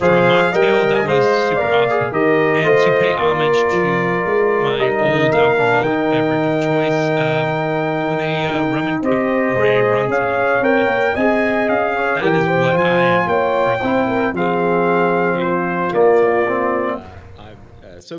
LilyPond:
<<
  \new Staff \with { instrumentName = "trumpet" } { \time 4/4 \tempo 4 = 113 f''4 g''8. gis''16 f''2 | dis''2 d''2~ | d''4 dis''4 f''4 g''4~ | g''1~ |
g''4 dis''2 f''4 | g''4 gis''4 f''4 g''4 | gis''4 g''2 f''4~ | f''4 c''4 d''2 | }
  \new Staff \with { instrumentName = "horn" } { \time 4/4 c''4 dis''2 d''4 | ais'4 c''4 ais'2~ | ais'1~ | ais'1~ |
ais'4 c''2 cis''4~ | cis''4 dis''4. cis''8 ais'8 c''8~ | c''4 cis''4 c''8 ais'8 gis'4~ | gis'4 f'2. | }
  \new Staff \with { instrumentName = "trombone" } { \time 4/4 gis'4 ais'4 c''4 ais'8 gis'8 | g'4 f'2.~ | f'4 dis'4. d'8 dis'4~ | dis'1~ |
dis'4 g'4 gis'2 | ais'4 gis'2 g'4 | f'2 e'4 c'4~ | c'2 ais4 c'4 | }
  \new Staff \with { instrumentName = "tuba" } { \time 4/4 f4 g4 gis4 ais4 | dis4 a4 ais4 f4 | gis4 g8 dis8 ais4 dis4~ | dis1 |
dis'4 c'4 gis4 cis'4 | c'8 ais8 c'4 cis'4 e4 | f4 ais4 c'4 f4~ | f2 ais2 | }
>>